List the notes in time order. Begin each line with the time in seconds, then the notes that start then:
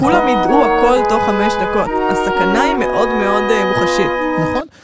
0.00 B3 D#4 D#5 F#5
0.48 A#3 C#5
0.90 G#3 G#4 B4 G#5
1.85 D#4 F#4 A#4 A#5
2.35 C#4
2.76 B3 D#5 G#5
3.72 F4
4.17 D#4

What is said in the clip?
כולם ידעו הכל תוך חמש דקות. הסכנה היא מאוד מאוד אה, מוחשית. נכון?